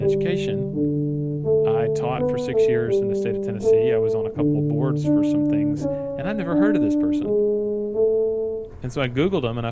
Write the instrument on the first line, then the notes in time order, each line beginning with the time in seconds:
tuba
0.00 G3
0.72 D3
1.44 A3
2.17 B3
2.52 A3
2.87 G3
3.61 A3
4.35 D3
5.03 D4
5.80 C#4
6.49 D4
7.23 G#3
7.93 A3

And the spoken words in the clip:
education. I taught for six years in the state of Tennessee. I was on a couple of boards for some things, and I never heard of this person. And so I Googled them and I